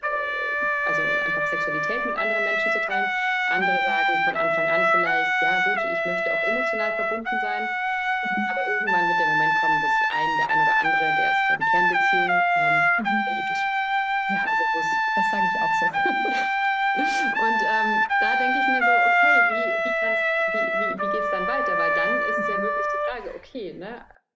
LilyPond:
\new Staff \with { instrumentName = "trumpet" } { \time 4/4 \tempo 4 = 83 d''2. e''4 | fis''4 g''4 e''4 fis''4 | e''2 fis''2~ | fis''16 a''4.~ a''16 ais''8 a''8 g''4 |
a''8 g''8 f''4 g''2 | a''2 g''2 | a''4 g''4 f''4 e''4~ | e''4 d''2. | }